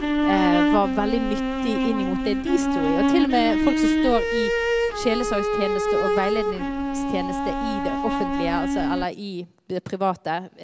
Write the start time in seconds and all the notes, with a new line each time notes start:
0.00 D4
0.80 C4
2.46 C#4
3.29 D#4
4.11 A#4
4.91 G#4
6.58 C#4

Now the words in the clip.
var veldig nyttig inn mot det de sto i. Og til og med folk som står i sjelesorgstjeneste og veiledningstjeneste i det offentlige, altså, eller i det private,